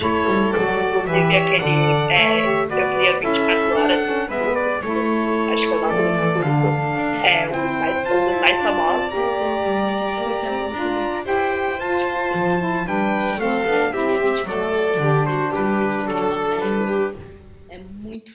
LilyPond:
<<
  \new Staff \with { instrumentName = "trumpet" } { \time 4/4 \tempo 4 = 112 cis''4 d''4 e''4 fis''4 | e''4 d''4 e''4 fis''4 | e''8 d''8 cis''2 d''4 | f''2 g''4 a''4~ |
a''4 ais''2.~ | ais''4 g''4 a''2 | g''4 f''4 e''4 d''4~ | d''8 c''8 b'4 a'4 b'4 | }
  \new Staff \with { instrumentName = "violin" } { \time 4/4 a'2 b'8 cis''8 d''4 | cis''4 b'4 a'2 | b'4 a'2.~ | a'2 c''2 |
d''1~ | d''4 c''2. | b'4 a'4 g'4 a'4 | g'8 fis'8 g'4 a'4. g'8 | }
  \new Staff \with { instrumentName = "saxophone" } { \time 4/4 e'4 fis'4 g'4 a'4~ | a'8 g'8 fis'4 e'4 d'8 cis'8 | b4 e'2 a4 | d'2 e'4 f'4~ |
f'4 g'2. | f'4 g'4 f'4. e'8 | d'4 c'8 d'8 e'8 c'8 a4 | d'1 | }
  \new Staff \with { instrumentName = "double bass" } { \time 4/4 a8 g8 fis4 e4 d4 | a4 b4 cis'4 d'4 | gis4 a2 f8 e8 | d4 d'4 c'4 f'8 e'8 |
d'8 c'8 ais8 a8 g4 ais8 c'8 | d'4 e'4 f'4 f4 | g4 a8 b8 c'4 fis4 | d4 g4 fis4 g4 | }
>>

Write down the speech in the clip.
discursos, inclusive aquele é, Eu Queria 24 Horas Sem Estupro, acho que é o nome do discurso, é, é um, dos mais, um dos mais famosos, né? Esse discurso é muito, muito foda, sério. Tipo, pesquisem. Se chama é, Eu queria 24 horas sem estupro, só queria uma trégua, enfim. É muito